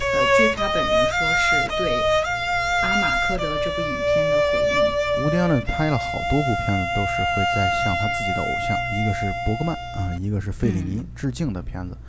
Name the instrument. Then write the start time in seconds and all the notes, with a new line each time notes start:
violin
0.00 C#5
0.57 D#5
1.11 F5
1.69 D#5
2.24 F5
3.38 D5
5.66 F5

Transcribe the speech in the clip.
呃，据他本人说是对。阿马科德这部影片的回忆，乌迪安呢拍了好多部片子，都是会在向他自己的偶像，一个是伯格曼啊，一个是费里尼致敬的片子。